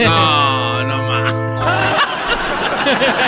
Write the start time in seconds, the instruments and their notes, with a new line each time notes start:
0.00 tuba A2, trombone C4, horn E4, trumpet A4